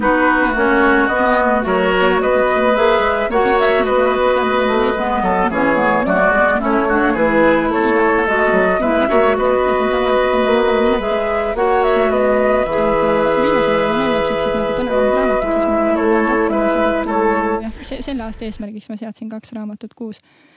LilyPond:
<<
  \new Staff \with { instrumentName = "flute" } { \time 4/4 \tempo 4 = 109 b'4 cis''4 dis''4 cis''4 | dis''4 e''4 fis''8 e''8 dis''4~ | dis''2 cis''4 d''4 | cis''4 b'4 cis''4 dis''4 |
e''4 dis''2. | e''4 fis''8 e''8 dis''4 e''4~ | e''2. dis''4 | e''4 cis''4 e''4 cis''4 | }
  \new Staff \with { instrumentName = "oboe" } { \time 4/4 fis'2. ais'4 | b'2 cis''4 b'4~ | b'4. a'8 gis'4 fis'4 | e'8 fis'8 gis'4 a'2 |
b'8 cis''8 b'2.~ | b'4 cis''4 b'2~ | b'1~ | b'4 a'4 b'4 a'4 | }
  \new Staff \with { instrumentName = "clarinet" } { \time 4/4 dis'4 cis'4 b4 fis'4~ | fis'4 gis'4 fis'2~ | fis'4 b4 cis'8 b8 a8 b8 | cis'8 d'8 e'2 fis'4 |
e'8 fis'2.~ fis'8 | gis'4 fis'2 gis'4~ | gis'2. fis'4 | e'1 | }
  \new Staff \with { instrumentName = "bassoon" } { \time 4/4 b4 ais4 b4 fis4 | b4 ais8 gis8 ais4 b4~ | b8 a8 gis8 fis8 e4 fis8 gis8 | a4 e4 a4 gis8 fis8 |
gis8 ais8 b2 ais4 | gis4 ais4 b4 e4~ | e2. b4 | gis4 a4 gis4 a4 | }
>>